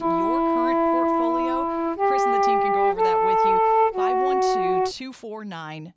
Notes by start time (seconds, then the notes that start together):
0.00 E4
1.96 G4
2.95 A4
3.91 F#4